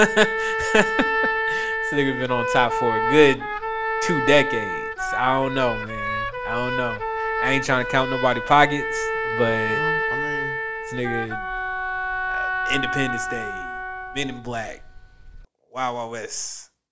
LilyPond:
\new Staff \with { instrumentName = "oboe" } { \time 4/4 \tempo 4 = 133 a'1~ | a'4 b'4 a'4. gis'8 | a'2. fis'4 | b'4 cis''4 b'4. a'8~ |
a'4 b'2 a'4~ | a'1~ | a'8 g'8 fis'2.~ | fis'1 | }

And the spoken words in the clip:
nigga been on top for a good two decades. I don't know, man. I don't know. I ain't trying to count nobody pockets, but Well, I mean, this nigga, Independence Day, Men in Black, Wild Wild West,